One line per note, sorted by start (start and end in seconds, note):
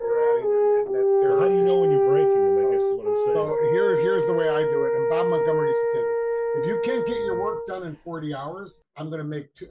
0.00 0.41 A#4
0.41 0.85 G#4
0.85 3.02 G4
3.02 3.45 G#4
3.47 7.82 A#4